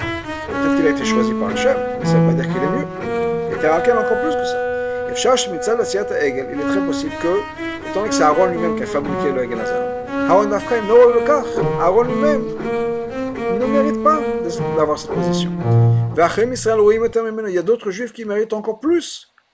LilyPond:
\new Staff \with { instrumentName = "double bass" } { \time 4/4 \tempo 4 = 119 e'8 dis'8 cis'4 a4 b4 | e4 fis4 ais4 b4~ | b1~ | b4 cis'4 dis'4 e'8 dis'8 |
cis'8 b8 a8 gis8 fis4 b4 | cis'4 dis'4 ais4 dis4 | a4 ais4 c'8 ais8 a4 | ais4 dis4 f4 ais,4 | }